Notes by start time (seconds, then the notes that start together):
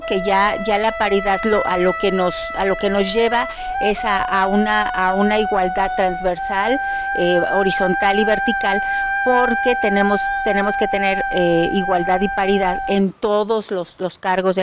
0.00 E5
3.55 F#5
3.73 G5
3.95 F#5
6.34 G5